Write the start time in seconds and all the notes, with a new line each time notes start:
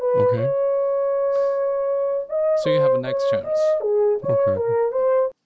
0.00 B4
0.36 C#5
2.29 D#5
2.64 C5
3.04 C#5
3.43 D#5
3.80 G#4
4.22 C#5
4.56 A#4
4.91 C5